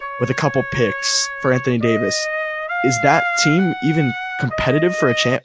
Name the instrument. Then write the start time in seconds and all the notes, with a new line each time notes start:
trumpet
0.00 C#5
1.80 D#5
2.68 F5
3.58 F#5
4.49 D#5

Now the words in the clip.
with a couple picks for Anthony Davis, is that team even competitive for a champ?